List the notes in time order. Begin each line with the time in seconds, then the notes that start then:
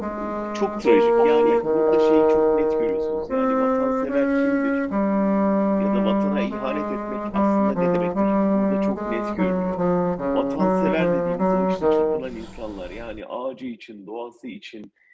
0.00 G#3
0.84 A#3
1.62 D#3
3.28 C4
4.07 C#4
4.90 G3
6.49 G#3
7.32 G3
7.74 F3
8.14 G3
8.94 G#3
9.36 F#3
9.76 F3
10.17 C#3
10.58 F#3
10.97 F3
11.38 F#3
11.79 D#3